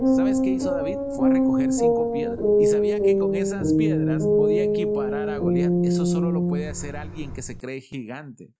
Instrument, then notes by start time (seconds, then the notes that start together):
tuba
0.00 C4
0.61 C#4
1.18 C4
1.77 A#3
2.41 G#3
2.99 G3
3.59 D#3
4.19 G#3
5.40 F3